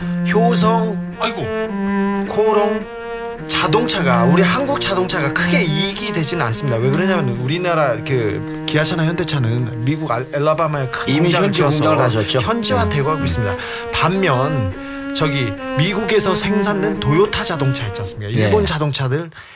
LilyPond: \new Staff \with { instrumentName = "cello" } { \time 4/4 \tempo 4 = 106 f2 ais8 a8 g4 | a4 ais4 dis4 f4 | ais,4 dis8 f8 g8 gis8 ais8 gis8 | g4 dis2.~ |
dis2. ais4 | dis2 gis4 cis'8 b8 | ais4 c'4 cis'4. c'8 | ais8 gis8 g8 dis8 gis8 ais8 cis'8 ais8 | }